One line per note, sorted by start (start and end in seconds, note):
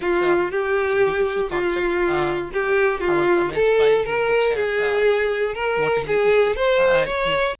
0.01 0.51 F4
0.51 1.49 G4
1.49 2.50 F4
2.53 3.00 G4
3.00 3.50 F4
3.55 4.05 A4
4.05 4.55 A#4
4.55 5.54 G#4
5.54 6.05 A#4
6.07 6.56 G#4
6.56 7.05 C5
7.05 7.55 C#5